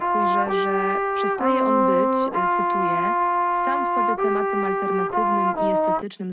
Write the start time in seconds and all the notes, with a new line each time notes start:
0.00 F4
0.48 G4
1.38 C4
2.33 F4
4.17 G4
5.11 F4
5.55 D#4